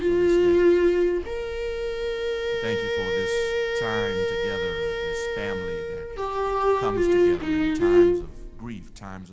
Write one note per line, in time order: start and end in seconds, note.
0.00 1.23 F4
1.25 6.17 A#4
6.17 6.96 G4
6.96 7.37 F4
7.41 7.79 D#4
7.79 8.20 F4